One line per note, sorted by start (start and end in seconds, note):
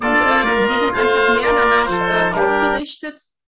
0.00 0.23 D4
0.00 2.10 F4
0.00 0.45 A4
0.00 0.68 D5
0.23 0.47 C4
0.45 0.94 A#3
0.45 0.91 A#4
0.68 0.92 D#5
0.94 1.42 A3
0.94 1.42 C5
0.94 1.41 F5
1.42 1.88 A#3
1.42 1.89 A#4
1.42 1.85 D5
1.85 2.35 F3
1.85 2.35 A4
1.85 2.32 C5
2.10 2.33 D#4
2.32 2.80 G3
2.32 2.80 D4
2.32 2.80 G4
2.32 2.79 A#4